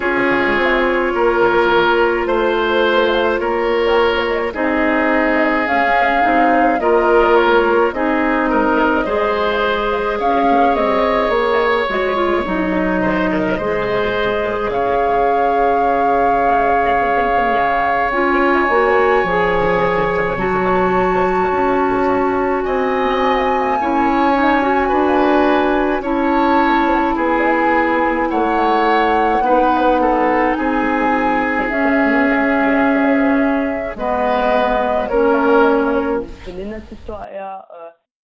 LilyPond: <<
  \new Staff \with { instrumentName = "flute" } { \time 4/4 \tempo 4 = 53 cis''2 c''4 cis''4 | dis''4 f''4 dis''8 cis''8 dis''4~ | dis''4 f''8 dis''8 cis''4 dis''4~ | dis''4 f''2. |
gis''2 a''2 | gis''2. a''4 | gis''4 fis''2 gis''4 | e''2 dis''4 cis''4 | }
  \new Staff \with { instrumentName = "oboe" } { \time 4/4 gis'4 ais'4 c''4 ais'4 | gis'2 ais'4 gis'8 ais'8 | c''4 cis''2~ cis''8 c''16 ais'16 | c''4 cis''2.~ |
cis''1 | dis''4 cis''4 b'4 cis''4 | gis'4 cis''4 b'8 a'8 gis'4~ | gis'2 b'4 ais'4 | }
  \new Staff \with { instrumentName = "clarinet" } { \time 4/4 f'1 | dis'4 cis'8 dis'8 f'4 dis'4 | gis'2~ gis'8 fis'16 f'16 dis'4 | gis'1 |
f'8 fis'8 gis'4 fis'2~ | fis'4 e'8 dis'16 fis'4~ fis'16 e'4~ | e'2 dis'2 | cis'2 b4 cis'4 | }
  \new Staff \with { instrumentName = "bassoon" } { \time 4/4 cis'8 c'8 ais4 a4 ais4 | c'4 cis'8 c'8 ais4 c'4 | gis4 cis'8 c'8 ais8 gis8 fis4 | gis4 cis2. |
cis'8 ais8 f4 fis4 cis'4 | c'4 cis'4 d'4 cis'4 | b4 a4 b4 c'4 | cis'2 gis4 ais4 | }
>>